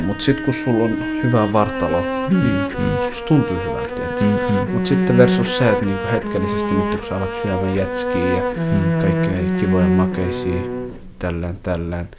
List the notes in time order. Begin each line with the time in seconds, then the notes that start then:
0.00 D#4
1.54 C4
2.31 C#4
2.73 B3
3.12 A#3
3.89 B3
4.66 F#3
5.46 B3
5.83 A#3
6.22 G#3
6.98 A#3
7.78 B3
8.55 E3
9.34 F#3
10.12 B2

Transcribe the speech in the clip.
Mutta sitten kun sulla on hyvä vartalo, Mm, niin mm. susta tuntuu hyvältä. Mm. Mm, mm, Mutta sitten versus se, että niinku hetkellisesti nyt kun sä alat syömään jätskiä ja mm, kaikkea kivoja makeisia, tällään, tällään,